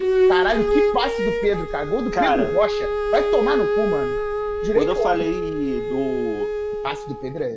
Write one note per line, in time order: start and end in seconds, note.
0.00 0.49 F#4
0.51 1.00 G#4
1.01 1.50 A#4
1.51 7.43 G#4